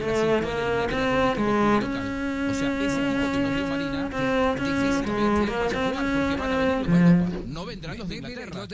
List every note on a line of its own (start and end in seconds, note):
0.00 0.42 A3
0.42 0.88 A#3
0.91 1.37 C4
1.37 1.82 G#3
1.82 4.11 C#4
4.11 4.57 C4
4.58 5.03 C#4
5.04 5.47 G#3
5.47 5.70 A#3
5.73 5.94 C4
5.94 6.38 C#4
6.38 6.84 C4
6.86 7.32 F3